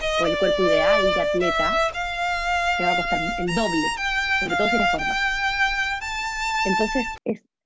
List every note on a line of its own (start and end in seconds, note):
0.00 0.24 D#5
0.24 1.39 D5
1.40 1.91 E5
1.93 3.47 F5
3.47 3.97 A#5
3.97 4.48 G5
4.49 4.98 F5
4.98 6.00 G5
6.00 7.16 A5